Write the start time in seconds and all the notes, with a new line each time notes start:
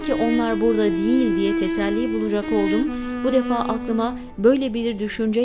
0.00 D#4
0.48 E4
2.42 D#4
2.85 B3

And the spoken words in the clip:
ki onlar burada değil diye teselli bulacak oldum. Bu defa aklıma böyle bir düşünce